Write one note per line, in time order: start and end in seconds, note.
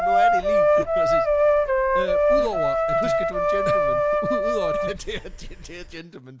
0.00 0.41 F5
0.42 0.84 D5
0.85 1.25 E5
1.25 1.66 D5
1.66 2.06 C5
2.06 2.47 D5
2.51 3.32 E5
3.32 4.98 D5